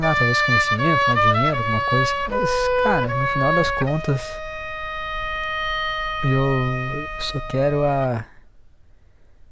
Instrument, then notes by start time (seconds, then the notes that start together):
oboe
0.02 D5
0.78 C#5
1.15 D5
1.33 E5
1.52 C#5
2.30 B4
3.07 C#5
3.86 D#5